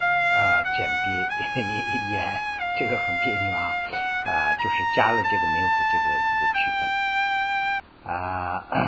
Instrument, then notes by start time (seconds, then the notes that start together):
trumpet
0.00 F5
0.64 F#5
1.29 G#5
2.59 F5
3.92 F#5
4.25 G#5
4.58 A#5
5.23 A5
6.54 G5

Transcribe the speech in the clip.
啊，简别也这个很别扭啊啊，就是加了这个没有的这个一个区分啊，